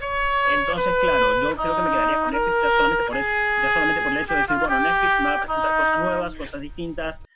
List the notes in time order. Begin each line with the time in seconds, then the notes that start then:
0.00 C#5
0.76 B4
1.57 D#4
2.32 A#4
3.11 G#4
4.28 G4
4.48 F4
4.68 G4
5.47 D#4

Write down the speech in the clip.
Entonces, claro, yo creo que me quedaría con Netflix ya solamente por eso, ya solamente Sí. por el hecho de decir, bueno, Netflix me va a presentar cosas nuevas, cosas distintas,